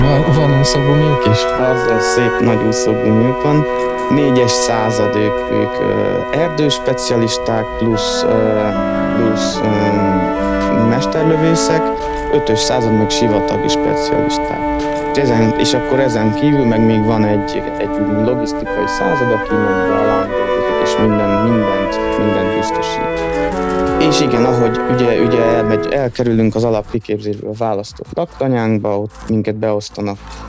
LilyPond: <<
  \new Staff \with { instrumentName = "clarinet" } { \time 4/4 \tempo 4 = 74 dis''4. e''8 fis''4 dis''4~ | dis''1~ | dis''4.~ dis''16 e''2 d''16~ | d''16 e''2~ e''8 fis''4~ fis''16~ |
fis''1~ | fis''2. g''4 | fis''8 e''8 d''4 e''8 d''8 cis''4 | b'4 a'2 gis'4 | }
  \new Staff \with { instrumentName = "flute" } { \time 4/4 b'2 cis''4 b'4~ | b'1~ | b'2~ b'8. e'4 a'16~ | a'8. b'4 a'2~ a'16~ |
a'1~ | a'2. b'4 | cis''4 b'2~ b'8 a'8~ | a'8 gis'8 fis'2 e'4 | }
  \new Staff \with { instrumentName = "cello" } { \time 4/4 fis'1~ | fis'1~ | fis'4.~ fis'16 b4 cis'4 d'16~ | d'4.~ d'16 cis'4 d'4~ d'16~ |
d'1~ | d'1 | cis'4 fis'4 e'2~ | e'8. d'16 cis'4 b2 | }
  \new Staff \with { instrumentName = "bassoon" } { \time 4/4 b,4 b4 ais4 b4~ | b1~ | b4.~ b16 gis4 g4 fis16~ | fis8. g4 a4 d4~ d16~ |
d1~ | d2 d'4 b4 | ais4 b8 a8 gis4 a4 | e4 fis8 e8 dis8 b,8 e4 | }
>>